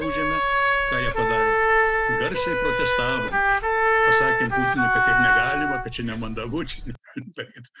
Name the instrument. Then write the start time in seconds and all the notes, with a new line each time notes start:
oboe
0.00 C#5
1.14 A4
2.34 B4
3.31 G4
3.61 A4
4.50 G4
4.76 F#4